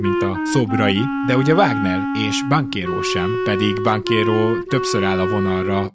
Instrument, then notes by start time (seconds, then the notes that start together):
clarinet
0.00 F4
0.31 D#4
0.64 C4
0.93 C#4
2.82 F#4
4.02 F4
4.66 F#4